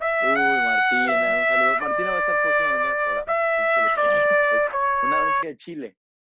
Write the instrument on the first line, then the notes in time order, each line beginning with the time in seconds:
trumpet
0.00 E5
0.35 F#5
1.07 E5
1.80 D5
3.27 E5
3.96 D5
4.72 C#5